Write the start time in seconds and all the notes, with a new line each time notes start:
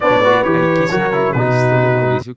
0.00 B3 D4 C#5 D5
0.23 F#4 B4
0.43 E3 G4 C#5
0.90 F#3 F#4 A#4
1.13 E4
1.32 B2 D#4 F#4 B4